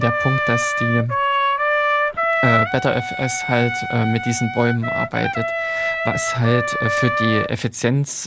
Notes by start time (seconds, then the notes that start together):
0.00 D5
1.09 C#5
1.58 D5
2.16 E5
2.65 F#5
4.81 E5
5.13 F#5
5.23 G5
5.34 E5
6.43 D5